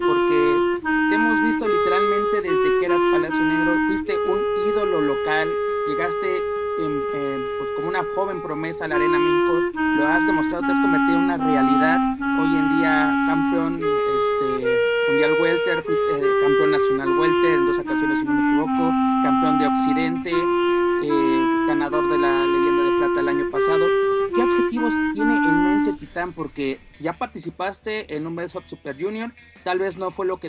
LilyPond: \new Staff \with { instrumentName = "clarinet" } { \time 4/4 \tempo 4 = 74 f'4 dis'4 gis'4 fis'8 f'8 | dis'4 gis'2.~ | gis'2. f'4 | dis'4 cis'4 c'4 cis'4~ |
cis'4 gis'4 ais'4. gis'8 | g'4 f'4 dis'8 d'8 c'4~ | c'4 f'4 e'4 f'4~ | f'4 g'4 f'8 dis'8 d'4 | }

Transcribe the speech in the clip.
Porque te hemos visto literalmente desde que eras Palacio Negro, fuiste un ídolo local, llegaste pues como una joven promesa a la Arena México, lo has demostrado, te has convertido en una realidad. Hoy en día campeón este, mundial welter, fuiste eh, campeón nacional welter en dos ocasiones si no me equivoco, campeón de Occidente, eh, ganador de la leyenda de plata el año pasado. ¿Qué objetivos tiene en mente Titán? Porque ya participaste en un Best of Super Junior, tal vez no fue lo que